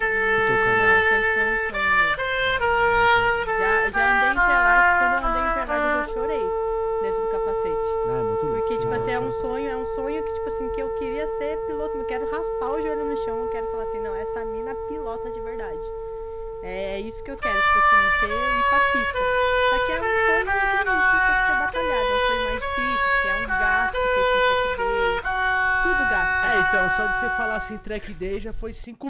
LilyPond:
\new Staff \with { instrumentName = "oboe" } { \time 4/4 \tempo 4 = 69 a'2 d''8 c''8 ais'4 | a'8 g'8 f'4 e'8 d'8 a'4~ | a'1~ | a'1~ |
a'1 | d''4 cis''4 b'4 a'8 g'8 | fis'4 b'4 cis''4 fis'8 b'8~ | b'8 ais'8 fis'2. | }